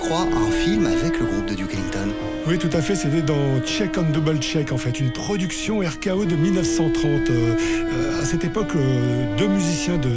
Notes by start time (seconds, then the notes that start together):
0.00 E4
1.57 D#4
6.22 E4
8.57 D4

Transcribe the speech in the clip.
crois, à un film avec le groupe de Duke Ellington? Oui, tout à fait. C'était dans Check and Double Check, en fait, une production RKO de 1930. Euh, à cette époque, euh, deux musiciens de,